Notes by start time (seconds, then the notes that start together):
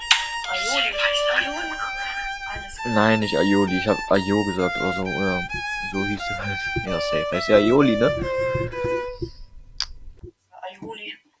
0.00 A#5
0.44 F5
0.92 D5
1.36 G5
2.77 A5
3.21 A#5
3.67 G5
3.87 A5
4.14 A#5
4.58 F5
5.04 G5
5.49 G#5
5.93 G5
6.19 F5
6.42 G5
6.86 D5
7.32 E5
7.79 D5
8.22 C5
8.71 B4